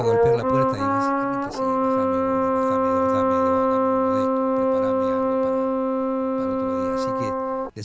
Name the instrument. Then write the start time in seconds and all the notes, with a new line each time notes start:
trombone
0.00 A#3
0.39 C4
0.76 C#4
1.54 C4